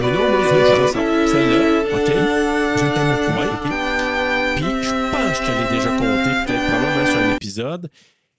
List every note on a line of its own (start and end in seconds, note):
0.00 0.94 B3
0.00 0.92 F#4
0.00 0.94 B4
0.00 0.93 D5
0.93 1.85 C#4
0.93 1.84 E4
0.93 3.71 A4
0.93 1.86 E5
1.84 4.61 D4
1.84 3.69 D4
1.84 3.69 F#5
3.69 4.61 B3
3.69 7.38 G4
3.69 4.61 G5
4.61 6.45 C4
4.61 6.47 C4
4.61 6.00 E5
6.01 6.46 F5
6.45 7.37 B3
6.45 7.38 D4
6.45 7.38 G5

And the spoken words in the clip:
Bruno, moi, il y a deux vrai. chansons. Celle-là, OK? Je ne t'aime plus. Oui. OK? Puis, je pense que je te l'ai déjà compté, peut-être probablement sur un épisode.